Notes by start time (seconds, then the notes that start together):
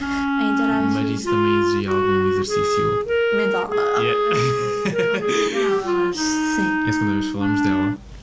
0.00 C#4
1.23 F4
1.83 F#4
2.46 G#4
3.05 A#4
3.68 G#4
4.91 A#4
5.19 G#4
5.52 G4
5.83 F4
6.14 D#4
7.36 D4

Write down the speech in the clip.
a interagir. Mas isso também exigia algum exercício. mental. Ah, Yeah. Não consigo nada, mas sim. É a segunda vez que falamos dela.